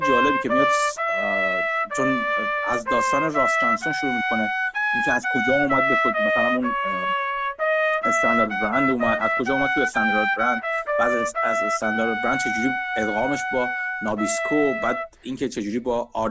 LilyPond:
\new Staff \with { instrumentName = "trumpet" } { \time 4/4 \tempo 4 = 127 c''4 d''4 e''2 | d''2 c''4 e''4 | fis''2 gis''4 fis''4 | e''4 dis''4 cis''2 |
dis''4 e''4 fis''8 e''8 dis''8 e''8 | fis''4 g''4 fis''8 e''8 d''4 | e''4 fis''2.~ | fis''2 e''2 | }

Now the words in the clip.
جالبی که میاد چون از داستان راست جانسون شروع می‌کنه. اینکه از کجا اومد به کجا مثلا اون استاندارد برند اومد. از کجا اومد تو استاندارد برند بعد از استاندارد برند چجوری ادغامش با نابیسکو؟ بعد اینکه چجوری با آر